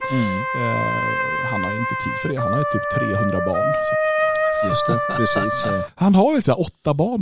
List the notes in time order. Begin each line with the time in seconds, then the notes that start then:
0.01 C5
2.36 D5
3.53 D#5
4.69 D5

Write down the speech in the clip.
Mm. Eh, han har inte tid för det, han har ju typ 300 barn. Så att... Just det, precis. Han har ju så åtta barn.